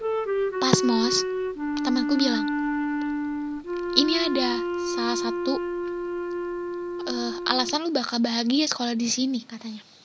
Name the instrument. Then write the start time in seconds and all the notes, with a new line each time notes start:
clarinet
0.00 A4
0.25 G4
0.50 F#4
1.54 D4
3.63 F4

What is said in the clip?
Pas mos temanku bilang ini ada salah satu uh, alasan lu bakal bahagia sekolah di sini katanya.